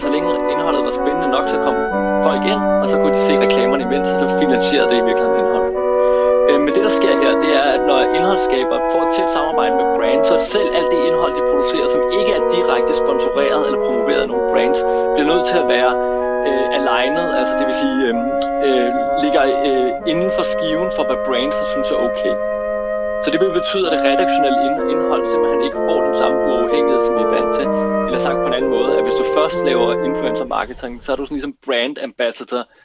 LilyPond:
<<
  \new Staff \with { instrumentName = "flute" } { \time 4/4 \tempo 4 = 63 b'4 fis''2 e''4 | fis''2 d''4 cis''4 | fis''4 gis''4 fis''8 e''8 dis''4~ | dis''2~ dis''8 e''8 fis''4~ |
fis''4 gis''2 f''4~ | f''4 dis''2.~ | dis''4 f''4 cis''4 dis''4 | d''4 dis''8 d''8 c''2 | }
  \new Staff \with { instrumentName = "horn" } { \time 4/4 fis'2 b'8 d''8 b'4 | ais'4 cis''4 b'4 ais'4 | b'2 cis''4 b'4~ | b'2. cis''4 |
dis''2. cis''4~ | cis''4 c''2.~ | c''4 cis''4 f'4 c''4 | ais'2. a'4 | }
  \new Staff \with { instrumentName = "horn" } { \time 4/4 d'4 cis'4 d'4 g'4 | cis'4 fis'2 e'4 | fis'4 e'4 cis'4 fis'4~ | fis'2 gis'4 fis'4~ |
fis'2 dis'4 gis'4~ | gis'1~ | gis'2 ais'4 f'4~ | f'4 dis'8 f'8 g'4 f'8 dis'8 | }
  \new Staff \with { instrumentName = "bassoon" } { \time 4/4 b4. a8 g2 | fis4 ais4 b4 cis'4 | dis'4 e'4 ais4 b4~ | b4 ais4 gis4 ais4 |
b2 c'4 cis'4 | cis4 gis2.~ | gis4 cis'4 c'8 ais8 a4 | ais8 a8 g8 f8 dis4 f4 | }
>>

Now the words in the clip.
Så længe indholdet var spændende nok, så kom folk ind, og så kunne de se reklamerne imens, og så finansierede det i virkeligheden indholdet. Øh, men det, der sker her, det er, at når indholdsskaber får et tæt samarbejde med brands, så selv alt det indhold, de producerer, som ikke er direkte sponsoreret eller promoveret af nogle brands, bliver nødt til at være øh, alignet, altså det vil sige, øh, øh, ligger øh, inden for skiven for, hvad brands synes er okay. Så det vil betyde, at det redaktionelle indhold simpelthen ikke får den samme uafhængighed, som vi er vant til. Eller sagt på en anden måde, at hvis du først laver influencer marketing, så er du sådan ligesom brand ambassador